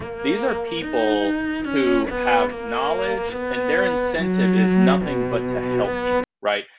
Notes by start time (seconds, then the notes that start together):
0.00 A#3
0.81 D#4
1.64 C#4
2.09 B3
2.50 A#3
3.32 B3
4.19 F#3
5.01 B2
5.84 B3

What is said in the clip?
these are people who have knowledge and their incentive is nothing but to help you right?